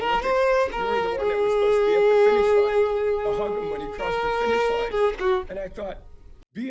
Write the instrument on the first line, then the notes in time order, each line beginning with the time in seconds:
violin
0.00 A#4
0.22 C5
0.72 A#4
1.17 G#4
3.98 A#4
4.90 G#4
5.19 F#4